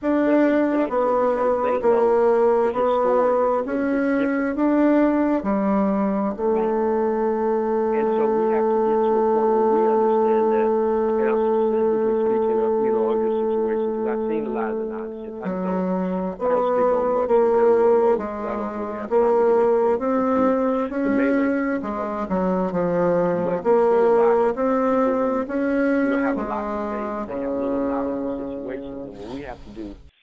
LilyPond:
\new Staff \with { instrumentName = "bassoon" } { \time 4/4 \tempo 4 = 66 d'4 b4 ais4 b4 | cis'4 d'4 g4 a4~ | a1~ | a1~ |
a4 fis4 b4 ais4 | gis4 ais4 c'4 cis'4 | gis8 fis8 f4 ais4 c'4 | cis'4 gis4 cis2 | }